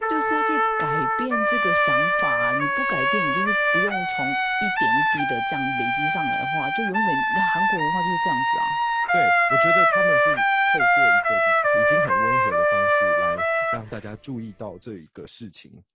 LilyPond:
\new Staff \with { instrumentName = "trumpet" } { \time 4/4 \tempo 4 = 139 a'2. d''4~ | d''2 cis''2 | d''4 fis''2 a''4 | g''1 |
a''2 ais''2~ | ais''4 f''4 e''4 d''4 | g''4 f''4 e''4 d''4 | c''4 d''2 e''4 | }